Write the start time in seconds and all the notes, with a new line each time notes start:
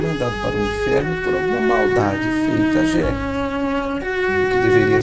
0.00 G#4
1.00 F#4
2.00 D#4
3.01 C#4
4.01 F#4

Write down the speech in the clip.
mandado para o inferno por alguma maldade feita a Jerry. O que deveria